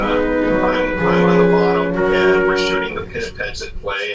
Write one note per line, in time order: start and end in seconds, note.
0.00 0.49 G#3
0.00 0.97 B3
0.00 0.97 D#4
0.00 1.95 B4
0.50 0.98 F#3
0.97 1.95 F3
0.97 2.91 C#4
0.97 1.93 G#4
1.93 2.91 F#3
1.93 2.90 F#4
1.93 2.92 A#4